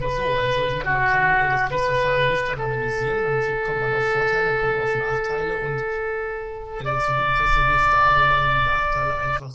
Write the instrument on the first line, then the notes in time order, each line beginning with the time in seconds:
oboe
0.00 B4
0.84 F#4
1.70 B4
2.58 A4
6.84 D5